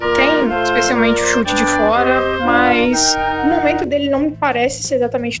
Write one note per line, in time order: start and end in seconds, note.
0.00 0.49 A#3
0.00 1.44 F4
0.00 0.46 A#4
0.00 0.45 D5
0.48 0.93 A3
0.48 0.94 C5
0.48 0.93 F5
0.93 1.41 A#3
0.93 1.18 A#4
0.93 1.41 D5
1.21 1.44 C5
1.44 1.94 B3
1.44 1.92 D4
1.44 1.92 D5
1.44 1.89 G5
1.89 2.42 C4
1.89 2.42 G4
1.89 2.63 C5
1.89 2.37 D#5
2.39 2.89 D4
2.39 2.88 F4
2.39 2.87 F5
2.63 3.83 A#4
2.88 3.84 D#4
2.88 3.35 G5
3.35 3.83 F#5